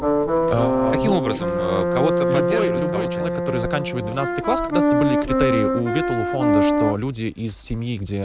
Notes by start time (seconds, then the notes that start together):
0.00 D3
0.26 E3
0.54 C3
1.38 F3
4.16 F4
4.42 E4
4.70 D4
5.27 C4
5.84 F4
6.38 D4